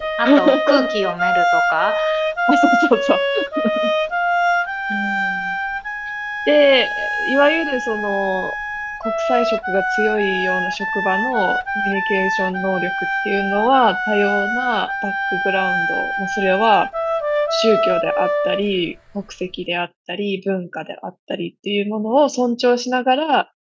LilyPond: \new Staff \with { instrumentName = "clarinet" } { \time 4/4 \tempo 4 = 103 dis''2 f''4 dis''4 | f''4 cis''4 dis''4 f''4 | g''2 gis''2~ | gis''2.~ gis''8 e''8~ |
e''8 fis''4 gis''4 a''4 fis''8 | g''8 a''4 g''2 fis''8~ | fis''4. g''2~ g''8~ | g''4 e''8 d''8 e''4 d''4 | }